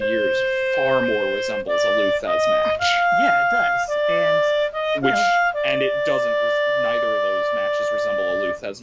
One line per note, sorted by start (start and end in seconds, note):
0.00 1.66 C5
1.66 2.22 D5
2.25 2.78 D#5
2.78 3.87 F5
3.87 4.70 D5
4.72 4.99 D#5
5.01 5.53 F5
5.53 8.59 D5